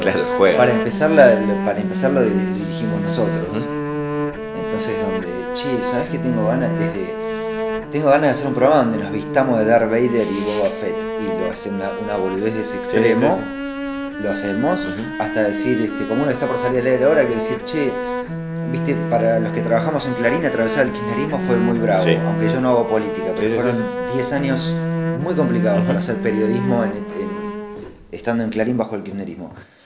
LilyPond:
\new Staff \with { instrumentName = "cello" } { \time 4/4 \tempo 4 = 69 b8 a8 g4 fis4 e4 | d4 a4 b4 e4 | a4 d2~ d16 gis8.~ | gis16 a4 ais4 b4 cis'8.~ |
cis'16 d'4 dis'4 cis'8 b8 a8.~ | a16 b8. e2 b8 a8 | gis8 fis8 e4 a4 b4 | e4 f4 g4 gis4 | }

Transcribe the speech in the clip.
Claro, juega. Para empezar, la- la- para empezar lo di- dirigimos nosotros. Entonces, donde, che, ¿sabes que tengo ganas? Desde. Tengo ganas de hacer un programa donde nos vistamos de Darth Vader y Boba Fett y lo hace una, una boludez de ese extremo. sí, Lo hacemos hasta decir, este, como uno está por salir al aire ahora, que decir, che, viste, para los que trabajamos en Clarín, atravesar el kirchnerismo fue muy bravo, Sí. aunque yo no hago política, pero Sí, fueron sí, sí. 10 años muy complicados para hacer periodismo en, en- estando en Clarín bajo el kirchnerismo.